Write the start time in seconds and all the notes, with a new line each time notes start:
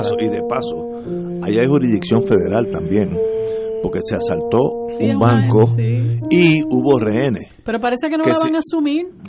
0.00 A#3
1.05 F3
2.08 G3
3.11 A3
4.15 A#3
5.20 A#2
6.21 D#4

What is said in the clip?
paso y de paso allá hay jurisdicción federal también porque se asaltó Sí, un una- banco sí. y hubo rehenes Pero parece que no que la si- van a asumir.